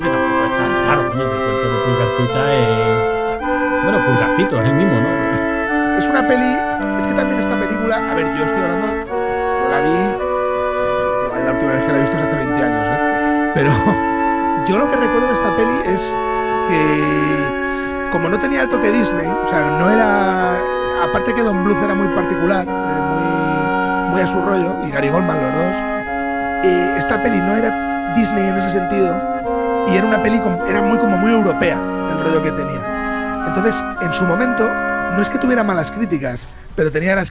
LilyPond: <<
  \new Staff \with { instrumentName = "flute" } { \time 4/4 \tempo 4 = 53 c''8 d''8 e''4 f''4 g''4 | e''4 fis''4 e''2 | fis''4 d''4 e''4 fis''4 | a''4 gis''4 a''4 gis''4~ |
gis''4 fis''4 gis''2 | fis''2 dis''4 f''4~ | f''1 | dis''2 cis''2 | }
  \new Staff \with { instrumentName = "oboe" } { \time 4/4 g'4 c''2 b'4 | a'2 b'4 a'4 | cis''4 b'4 a'2~ | a'4 d''4 cis''2~ |
cis''8 b'8 ais'4 dis''4 cis''8 b'8 | ais'2 gis'2~ | gis'2 c''4 f'4 | ais'4 gis'8 fis'8 f'2 | }
  \new Staff \with { instrumentName = "clarinet" } { \time 4/4 e'8 f'8 g'4 a'4 d'4 | e'4 d'2 cis'4 | fis'2 e'4 d'4 | e'4 d'8 e'8 fis'2 |
f'4 fis'2 f'4 | cis'2 c'4 cis'4~ | cis'2 c'4 cis'4~ | cis'4 c'4 gis2 | }
  \new Staff \with { instrumentName = "bassoon" } { \time 4/4 c4 c'8 b8 a4 b4 | cis'4 d'4 g4 a4 | ais4 b4 cis'4 d'4 | cis'4 b4 a4 cis'4~ |
cis'8 d'8 dis'8 cis'8 b4 cis'4 | fis2 gis4 cis4~ | cis4 cis'8 c'8 ais8 a8 ais8 gis8 | fis4 gis4 cis2 | }
>>